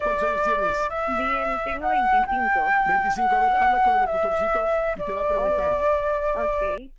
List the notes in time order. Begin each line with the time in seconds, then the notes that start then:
0.00 D5
0.89 E5
1.80 F#5
2.26 G5
3.15 F#5
4.05 E5
4.98 D5